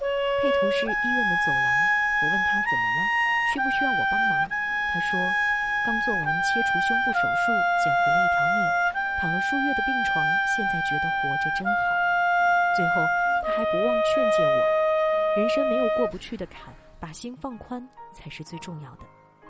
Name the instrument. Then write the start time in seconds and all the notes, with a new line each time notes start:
clarinet
0.00 C#5
0.86 G#5
2.65 A#5
3.56 G5
4.49 G#5
6.25 G5
7.13 F5
8.93 G5
11.63 F5
13.42 D#5